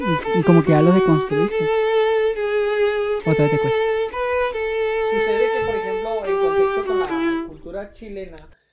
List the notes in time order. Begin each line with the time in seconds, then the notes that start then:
0.00 B4
0.24 A4
0.43 G4
0.65 F#4
1.30 G#4
1.51 A4
2.35 G#4
3.24 A4
4.12 B4
4.53 A4
6.24 G4
6.86 F#4
7.09 E4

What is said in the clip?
como que ya lo deconstruiste. Otra vez te cuesta. Sucede que, por ejemplo, en contexto con la cultura chilena,